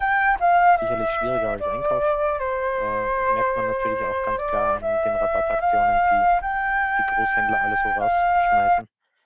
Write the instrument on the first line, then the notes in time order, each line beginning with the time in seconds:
flute
0.00 G5
0.40 F5
0.77 E5
1.59 D5
2.39 C5
4.37 D5
4.81 E5
5.60 F5
6.41 G5
8.00 F5